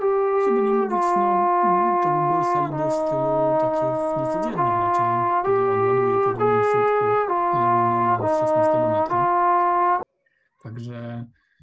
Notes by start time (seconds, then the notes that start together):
0.00 G4
0.89 F4
2.70 D#4
4.56 F4
5.44 G4
6.39 G#4
7.28 F4
8.21 D#4
9.09 F4